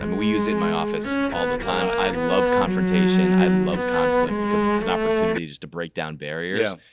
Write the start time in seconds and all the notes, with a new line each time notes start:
0.00 G#3
1.04 C#4
1.33 B3
1.62 A#3
2.14 B3
2.66 F#3
3.75 B3
4.28 G#3
4.81 A3